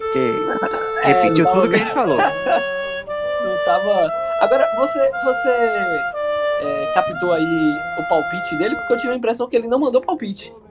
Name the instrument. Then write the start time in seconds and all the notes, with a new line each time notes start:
clarinet
0.00 A4
2.03 C#5
3.06 D5
4.06 E5
5.11 F5
6.12 D5
6.61 D#5
7.12 F5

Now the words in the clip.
Porque é, repetiu tudo vendo. que a gente falou. não tava. Agora, você, você é, captou aí o palpite dele? Porque eu tive a impressão que ele não mandou palpite.